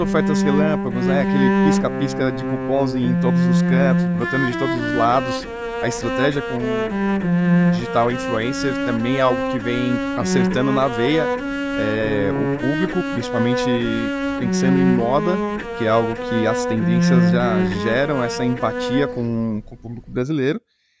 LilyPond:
\new Staff \with { instrumentName = "cello" } { \time 4/4 \tempo 4 = 100 g4. fis8 g4 c4~ | c4 f2 f'8 e'8 | d'8 c'8 ais4 c'8 ais8 a8 g8 | f4 ais8 c'8 cis'4 c'4 |
cis'4 fis8 gis8 ais8 b8 cis'4 | cis4 dis'8 cis'8 b4 cis'4 | fis4 gis4 ais4 b4 | f4 fis8 gis8 ais4 b4 | }